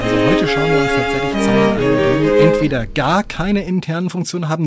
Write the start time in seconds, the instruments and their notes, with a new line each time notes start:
0.00 cello C4, viola D#4, violin G#4 D#5
0.41 cello C#4, viola C#4, violin F5
1.32 cello G3, violin A#4 D#5
1.53 viola A#3
1.76 cello D#3, viola D#4, violin G#4 C#5
1.97 violin G4
2.18 cello G#3, violin G#4 C5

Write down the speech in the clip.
Also heute schauen wir uns tatsächlich Zeilen an, die entweder gar keine internen Funktionen haben,